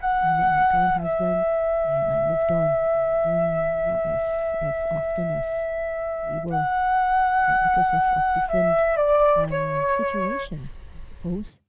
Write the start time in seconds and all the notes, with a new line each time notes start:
0.00 F#5
0.97 E5
6.50 F#5
8.48 E5
8.96 D5
9.50 C#5